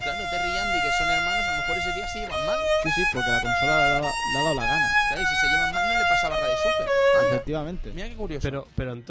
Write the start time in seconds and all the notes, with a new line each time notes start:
0.00 F5
2.31 D#5
2.85 G#5
3.16 F#5
3.44 F5
4.02 A#5
4.60 G#5
5.16 F#5
5.72 F5
6.31 D#5
6.86 C#5